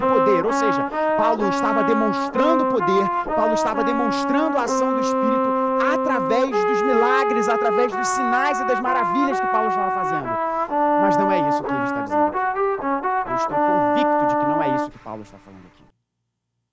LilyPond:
\new Staff \with { instrumentName = "trombone" } { \time 4/4 \tempo 4 = 129 c'4 cis'4 dis'4 cis'4~ | cis'4 c'4 f'4 dis'4 | cis'2 c'2~ | c'2 gis'2~ |
gis'4 fis'2 f'4 | fis'2 e'4 d'4~ | d'4 cis'4 d'8 fis'8 g'8 cis'8 | fis'8 e'8 d'2. | }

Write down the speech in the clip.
poder. Ou seja, Paulo estava demonstrando poder, Paulo estava demonstrando a ação do Espírito através dos milagres, através dos sinais e das maravilhas que Paulo estava fazendo. Mas não é isso que ele está dizendo aqui. Eu estou convicto de que não é isso que Paulo está falando aqui.